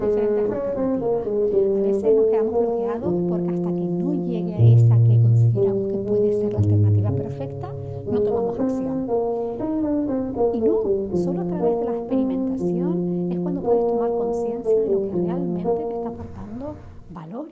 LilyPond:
\new Staff \with { instrumentName = "tuba" } { \time 4/4 \tempo 4 = 119 gis4 cis'8 c'8 ais8 gis8 g4 | a4 ais4 f2~ | f4 ais,2 g4 | gis4 gis,4 cis2 |
gis8 ais8 c'4 ais4 dis'8 d'8 | c'8 ais8 a8 g8 f4 ais4 | c'4 f2 ais4~ | ais4 a8 g8 f4 ais4 | }